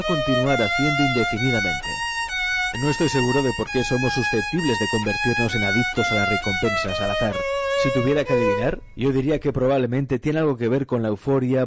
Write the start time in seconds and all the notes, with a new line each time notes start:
0.00 D#5
0.46 F5
1.36 F#5
1.82 A#5
2.28 F#5
2.73 A#5
3.66 G#5
4.58 A#5
5.06 G#5
5.48 F#5
5.96 F5
6.42 F#5
6.63 E5
6.88 D#5
7.31 C#5
8.25 B4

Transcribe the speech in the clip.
a continuar haciendo indefinidamente. No estoy seguro de por qué somos susceptibles de convertirnos en adictos a las recompensas al azar. Si tuviera que adivinar, yo diría que probablemente tiene algo que ver con la euforia